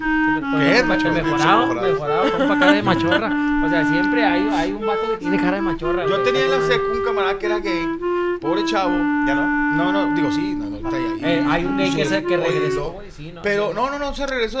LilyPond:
\new Staff \with { instrumentName = "clarinet" } { \time 4/4 \tempo 4 = 150 dis'4 cis'4 dis'4 e'4~ | e'8 g'8 a'4 d'4 e'4 | d'1 | a'4 d'4 e'8 f'8 g'4~ |
g'2~ g'8 f'8 e'4 | f'4 e'4 d'2~ | d'2. e'4 | d'4 cis'4 dis'8 f'8 fis'4 | }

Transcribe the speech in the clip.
Siempre, por ¿Qué ejemplo, es el machorra? mejorado, Mejorado. mejorado, compa cara de machorra. O sea, siempre hay, hay un vato que tiene cara de machorra. Yo güey, tenía en la secu un camarada que era gay, pobre chavo. ¿Ya no? No, no, digo sí, no, no, está ahí. Eh, hay un gay que, se, que regresó, güey, sí, no. Pero sí. no, no, no, se regresó.